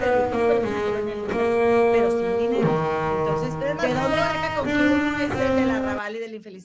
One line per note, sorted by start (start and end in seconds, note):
0.00 0.32 B3
0.32 0.64 A#3
0.64 1.30 G#3
1.31 2.63 A#3
2.63 3.96 D#3
3.97 4.64 D#4
4.65 5.31 D4
5.33 5.98 C4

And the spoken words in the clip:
de ricos, pero es una colonia linda, pero sin dinero. Entonces, ¿de dónde saca con que uno es de, del arrabal y del infeliz?